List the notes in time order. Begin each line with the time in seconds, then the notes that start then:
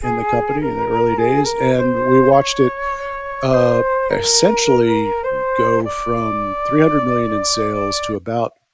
0.02 G#4
0.61 A#4
1.17 G#4
1.44 A#4
1.77 C5
2.32 C#5
3.51 C5
4.09 A#4
5.23 C5
5.84 D5